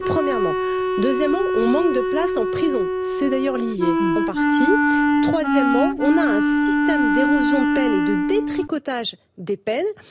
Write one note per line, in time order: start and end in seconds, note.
0.00 3.76 F#4
3.77 4.31 E4
4.32 5.39 D4
5.39 5.93 C#4
5.96 8.67 D4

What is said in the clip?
Premièrement. Deuxièmement, on manque de place en prison. C'est d'ailleurs lié mm. en partie. Troisièmement, on a un système d'érosion de peine et de détricotage des peines